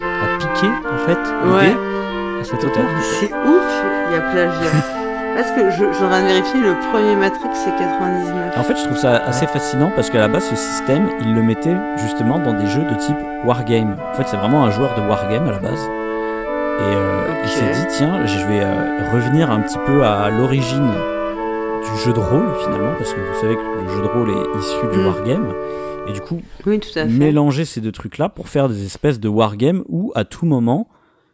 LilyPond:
<<
  \new Staff \with { instrumentName = "flute" } { \time 4/4 \tempo 4 = 73 c''4 d''2 c''4 | d''4 e''4. f''8 g''4 | a''4 g''4 fis''2 | e''2 fis''2~ |
fis''4 e''4 d''4 cis''4 | d''4 e''4 fis''2~ | fis''4 e''8 d''8 cis''4 d''4 | cis''4 d''2. | }
  \new Staff \with { instrumentName = "oboe" } { \time 4/4 a'8 g'8 f'4 ais'4 a'4 | g'2 a'4 g'4~ | g'4 a'2.~ | a'1~ |
a'4 b'2 a'4~ | a'1 | d''8 cis''8 b'4 a'2~ | a'1 | }
  \new Staff \with { instrumentName = "clarinet" } { \time 4/4 f'8 dis'8 d'4 g'8 f'8 e'4 | d'4 c'2 d'4 | dis'4 e'4 d'2 | cis'2 d'2~ |
d'4 b2 e'4 | d'4 e'4 d'2~ | d'4 e'2 fis'4 | g'8 e'8 fis'2. | }
  \new Staff \with { instrumentName = "bassoon" } { \time 4/4 f4 ais8 a8 g4 a4 | b4 c'4 a4 b4 | c'4 cis'4 d'4 d4 | a2 d'2~ |
d'4 gis2 a4 | b4 cis'4 d'4. cis'8 | b8 a8 gis4 a4 fis8 d8 | a4 d2. | }
>>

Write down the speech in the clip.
a piqué en fait l'idée Ouais. à cet auteur. C'est ouf, il y a plagiat. Parce que je, je suis en train de vérifier, le premier Matrix c'est 99. En fait, je trouve ça assez Ouais. fascinant parce qu'à la base, ce système, il le mettait justement dans des jeux de type wargame. En fait, c'est vraiment un joueur de wargame à la base. Et euh, il s'est dit, tiens, je vais euh, revenir un petit peu à l'origine du jeu de rôle finalement, parce que vous savez que le jeu de rôle est issu du Mm. wargame. Et du coup, Oui, tout à fait. mélanger ces deux trucs-là pour faire des espèces de wargame où à tout moment,